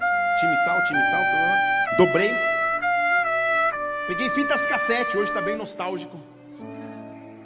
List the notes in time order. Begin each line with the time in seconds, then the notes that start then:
0.00 F5
0.92 G5
1.86 E5
2.81 F5
3.24 E5
3.72 D5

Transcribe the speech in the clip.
time tal, time tal, tal dobrei. Peguei fitas cassete, hoje está bem nostálgico.